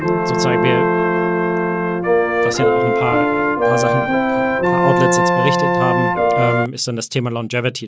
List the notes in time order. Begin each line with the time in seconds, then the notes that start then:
0.00 F3 A3 F4 C5
2.02 A#3 D5
2.56 A3 C4 F5
3.05 D4 F4 A4
3.56 A#3 D5 G5
4.07 C4 E4 C5
4.59 F3 F4 A5
6.15 A#3 D5 F5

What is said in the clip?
sozusagen, wir was ja auch ein paar, äh, paar Sachen, ein paar, paar, Outlets jetzt berichtet haben, ähm, ist dann das Thema Longevity.